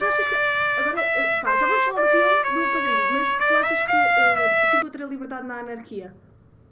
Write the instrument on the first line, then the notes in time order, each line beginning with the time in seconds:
trumpet
0.00 D5
0.96 E5
1.45 C5
1.96 D5
2.43 C#5
3.39 D5
3.62 E5
3.87 F5
4.35 E5